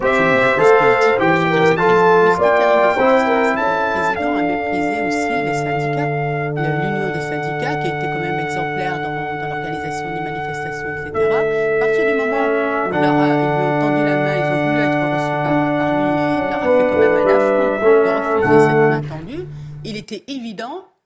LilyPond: <<
  \new Staff \with { instrumentName = "trumpet" } { \time 4/4 \tempo 4 = 101 e''4 f''4 g''4 a''4 | g''2 a''4 f''4~ | f''2. fis''4~ | fis''1~ |
fis''2~ fis''8. e''4~ e''16~ | e''4.~ e''16 fis''2~ fis''16~ | fis''1~ | fis''4 e''2 fis''4 | }
  \new Staff \with { instrumentName = "horn" } { \time 4/4 c''2~ c''8 ais'8 a'4 | d''4 c''8 ais'8 a'2~ | a'1~ | a'1~ |
a'1~ | a'1~ | a'1 | b'2 a'2 | }
  \new Staff \with { instrumentName = "trombone" } { \time 4/4 g'4 a'4 g'4 f'4~ | f'4 e'2 d'4~ | d'1~ | d'1~ |
d'1~ | d'8. cis'4 d'2~ d'16~ | d'1~ | d'2 cis'4 a4 | }
  \new Staff \with { instrumentName = "tuba" } { \time 4/4 c'4 a4 e4 f4 | ais4 c'4 cis'4 d'4~ | d'4 d2.~ | d1~ |
d2~ d8. a4~ a16~ | a4.~ a16 d2~ d16~ | d2 d'4. cis'8 | b8 a8 g4 a4 d4 | }
>>